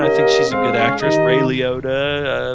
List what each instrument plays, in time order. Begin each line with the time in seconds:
0.00 trombone A#3, tuba C#4, horn G4, trumpet D#5
0.49 tuba G#3, trombone C4, horn G#4, trumpet F5
0.77 trombone C#4
0.99 tuba D#3, trombone D#4, horn G4, trumpet D#5